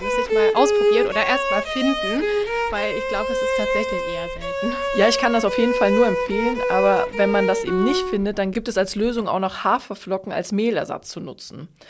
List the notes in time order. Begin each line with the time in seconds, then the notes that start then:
0.00 B4
0.29 A4
0.55 G#4
1.11 C#5
1.64 D#5
2.20 G#4
2.45 A#4
2.75 C5
4.41 C#5
5.46 B4
6.29 A#4
6.54 B4
7.12 A#4
7.65 F#4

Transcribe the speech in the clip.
Müsste ich mal ausprobieren oder erst mal finden, weil ich glaube, es ist tatsächlich eher selten. Ja, ich kann das auf jeden Fall nur empfehlen, aber wenn man das eben nicht findet, dann gibt es als Lösung auch noch Haferflocken als Mehlersatz zu nutzen.